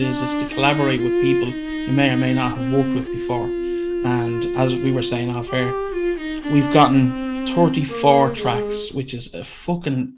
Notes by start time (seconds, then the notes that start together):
0.00 D4
0.50 D#4
0.98 F4
1.48 D#4
2.54 C4
3.05 F4
5.47 G4
5.93 F4
6.17 D#4
6.43 D4
6.91 C4
7.89 A#3
8.38 G#3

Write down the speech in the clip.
is: is to collaborate with people you may or may not have worked with before. And as we were saying off air, we've gotten 34 tracks, which is a fucking